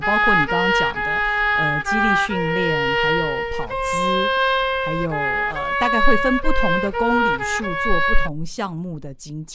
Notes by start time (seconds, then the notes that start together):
0.01 G#4
0.47 A#4
0.94 G#4
1.85 G4
2.28 A#4
3.69 C5
5.10 G#4
5.54 C#5
6.43 C5
6.92 A#4
7.38 G#4
7.62 C#5